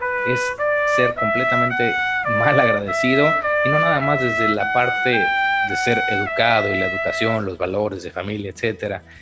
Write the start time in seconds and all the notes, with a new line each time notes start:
0.00 B4
0.58 D5
1.16 E5
1.70 F#5
2.24 D5
2.87 E5
3.42 D5
3.99 E5
4.59 F#5
5.12 G5
5.69 F#5
6.26 E5